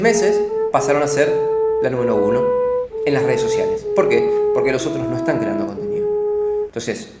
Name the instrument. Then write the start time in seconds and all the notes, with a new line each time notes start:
horn
0.00 G#4
0.48 A4
0.74 G#4
0.99 A4
1.92 B4
2.90 A4
3.81 G#4
4.75 E4
5.73 G#4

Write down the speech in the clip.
meses pasaron a ser la número uno en las redes sociales. ¿Por qué? Porque los otros no están creando contenido. Entonces,